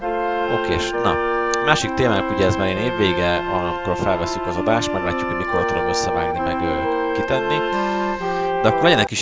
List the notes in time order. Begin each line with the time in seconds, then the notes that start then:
0.00 A3 F4 C5 F5
0.45 G5
0.91 A#3 D5
1.79 C4 E4 C5
2.73 F3 F4 A5
3.62 F4
4.10 E4
4.54 D4 D5
4.99 C4
5.46 A#3 G5
6.34 C4 E4 C5
6.81 A#3
7.26 A3 F4 A5
7.71 G3
8.18 F3 G4 G5
8.64 E3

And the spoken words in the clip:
Oké, és na, másik témák ugye ez már én évvége, amikor felveszük az adást, meglátjuk, hogy mikor tudom összevágni, meg kitenni de akkor legyen egy kis